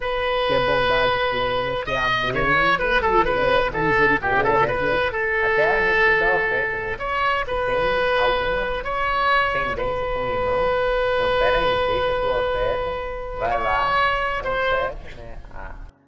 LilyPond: \new Staff \with { instrumentName = "oboe" } { \time 4/4 \tempo 4 = 129 b'1 | dis''4 cis''4 b'8 a'8 b'4 | a'4 g'8 a'8 b'4 a'4~ | a'2. cis''4 |
b'2. cis''4~ | cis''4 b'2.~ | b'1~ | b'4 cis''2 c''4 | }